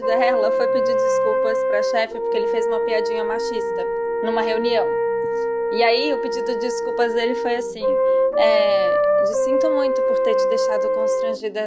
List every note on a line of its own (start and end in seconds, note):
0.00 2.07 C5
2.10 7.79 A#4
7.81 8.32 C5
8.32 9.33 D5
9.33 11.40 C5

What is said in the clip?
dela foi pedir desculpas para chefe porque ele fez uma piadinha machista numa reunião. E aí o pedido de desculpas dele foi assim: é, de sinto muito por ter te deixado constrangida